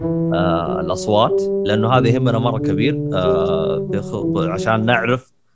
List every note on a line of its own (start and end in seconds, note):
0.00 0.64 E3
0.67 1.27 F#3
1.27 1.92 G3
1.93 2.56 C3
2.56 3.21 D3
3.23 3.87 G3
3.87 4.19 F#3
4.20 4.52 E3
4.52 5.16 F#3